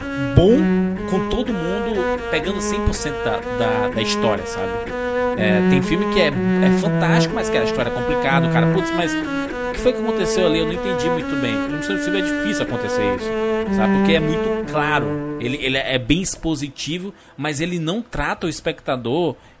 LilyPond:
\new Staff \with { instrumentName = "cello" } { \time 4/4 \tempo 4 = 123 cis'4 fis4 gis4 ais4 | b8 ais8 gis4 ais4 b4 | gis4 ais4 b4 fis4 | gis4 fis4 e4 a4 |
b4 e4 e'8 dis'8 cis'8 b8 | a2 b4 cis'4 | d'2 b4 a4 | g4 a4 d2 | }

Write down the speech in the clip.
bom com todo mundo pegando 100% da, da, da história, sabe? É, tem filme que é, é fantástico, mas que a história é complicada, o cara, putz, mas o que foi que aconteceu ali? Eu não entendi muito bem. No Missão Impossível é difícil acontecer isso, sabe? Porque é muito claro. Ele, ele é bem expositivo, mas ele não trata o espectador